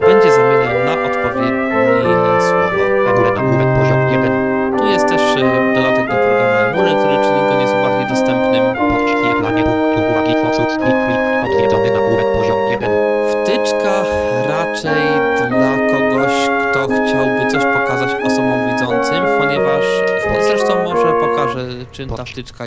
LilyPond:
<<
  \new Staff \with { instrumentName = "trumpet" } { \time 4/4 \tempo 4 = 89 f''2 e''4 d''4~ | d''4 c''2 d''4 | dis''4 f''4 g''2~ | g''4 f''4 g''2 |
gis''4 ais''2 gis''4~ | gis''2 g''4 dis''4 | f''4 gis''4 f''8 fis''8 gis''4 | fis''8 f''8 dis''2 cis''4 | }
  \new Staff \with { instrumentName = "horn" } { \time 4/4 c''4 d''4. c''4. | b'4 g'2.~ | g'4 c''4 b'2 | c''4 ais'2. |
c''4 cis''2 c''4~ | c''2 ais'4 gis'4~ | gis'1 | cis''2 c''4 ais'4 | }
  \new Staff \with { instrumentName = "trombone" } { \time 4/4 a'4 g'4. a'16 ais'16 a'4 | g'8 f'8 dis'2 d'4 | c'8 dis'8 gis'4 d'2 | dis'4 f'4 dis'2~ |
dis'4 ais2 dis'4~ | dis'2 cis'4 dis'4 | cis'4 dis'4 cis'4 dis'4 | cis'4 ais'4 gis'8 fis'8 f'4 | }
  \new Staff \with { instrumentName = "tuba" } { \time 4/4 a4 b4 c'4 f4 | g4 c4 c'4 b4 | c'4 gis4 g2 | c'4 d'4 dis'2 |
c'4 g2 gis4~ | gis2 ais4 c'4 | cis'4 c'4 cis'4 c'4 | ais8 gis8 fis4 gis4 ais4 | }
>>